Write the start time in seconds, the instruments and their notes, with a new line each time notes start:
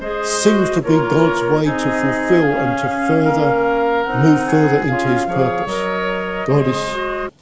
0.00 bassoon G#3, clarinet G#4, oboe C5, flute D#5
0.42 clarinet F#4
0.81 bassoon A#3, clarinet F4, oboe A#4, flute C#5
1.62 bassoon C4, clarinet D#4, oboe G#4, flute D#5
2.41 clarinet C#4, bassoon C#4, flute F5
3.24 bassoon A#3, oboe A#4
4.02 bassoon C4, clarinet D#4, flute F#5
4.45 oboe G#4
4.87 bassoon C#4, clarinet F4, flute F5
5.27 bassoon F3, clarinet G#4, oboe C#5
5.65 bassoon F#3, clarinet A#4, flute D#5
6.48 bassoon G#3, clarinet G#4, oboe C5
6.90 clarinet F#4